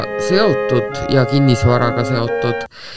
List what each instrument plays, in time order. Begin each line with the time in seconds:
0.00 tuba G#3, trombone G#4, horn C5, trumpet D#5
0.88 tuba C#3, horn C#5, trumpet F5
1.80 tuba C4
2.25 tuba A#3, trombone A#4, trumpet G5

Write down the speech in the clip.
seotud ja kinnisvaraga seotud,